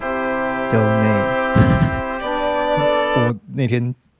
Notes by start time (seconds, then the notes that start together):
0.00 C3 E4 G4 C5
1.10 C4
2.19 B3 D4 D5
2.77 A4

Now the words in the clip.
donate。我那天